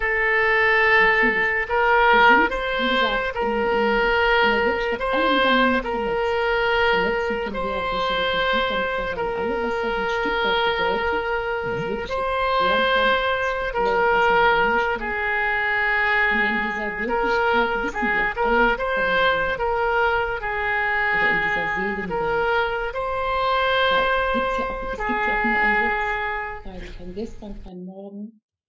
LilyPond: \new Staff \with { instrumentName = "oboe" } { \time 4/4 \tempo 4 = 72 a'2 ais'4 c''4 | ais'2 c''4 ais'4~ | ais'4 c''2 ais'4~ | ais'2~ ais'8 c''4.~ |
c''8 ais'4. gis'2~ | gis'8 ais'4 gis'8 ais'8 c''4 ais'8~ | ais'8 gis'2 ais'4 c''8~ | c''2 gis'2 | }